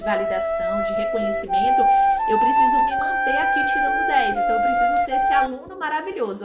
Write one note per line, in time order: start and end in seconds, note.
0.00 1.45 E5
1.47 2.18 G5
2.18 2.90 A5
2.90 4.34 G5
4.34 5.07 F5
5.10 5.46 G5